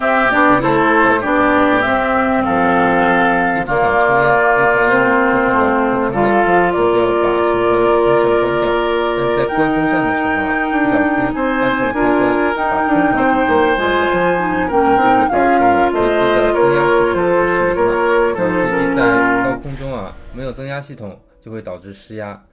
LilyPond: <<
  \new Staff \with { instrumentName = "flute" } { \time 4/4 \tempo 4 = 98 e''8 d''8 c''4 d''4 e''4 | f''2 d''2 | c''2 f''4 d''4~ | d''2.~ d''8 g''8~ |
g''2~ g''8 gis''4.~ | gis''8 g''2 gis''4. | g''4 f''4 dis''4 cis''4 | c''4 cis''4 c''8 ais'4. | }
  \new Staff \with { instrumentName = "oboe" } { \time 4/4 g'4 a'4 g'2 | a'2 f'2~ | f'2 a'4 ais'4~ | ais'1~ |
ais'2~ ais'8 c''4 ais'8~ | ais'4. c''2~ c''8 | ais'4 gis'8 ais'8 c''4 ais'4 | a'4 ais'4 a'4 f'4 | }
  \new Staff \with { instrumentName = "clarinet" } { \time 4/4 c'8 d'8 e'4 d'4 c'4~ | c'2 ais2 | c'2 f'2~ | f'2.~ f'8 dis'8~ |
dis'2.~ dis'8 f'8~ | f'8 dis'2 f'4 dis'8 | cis'8 dis'8 f'2.~ | f'2 dis'8 cis'4. | }
  \new Staff \with { instrumentName = "bassoon" } { \time 4/4 c'8 b8 a4 b4 c'4 | f2 ais2~ | ais4 a4 g8 f8 ais4~ | ais2.~ ais8 dis'8~ |
dis'4. d'4 c'4 d'8~ | d'8 dis'8 d'8 c'8 ais8 gis8 f4 | ais8 c'8 cis'4 a4 ais4 | f4 ais4 f4 ais,4 | }
>>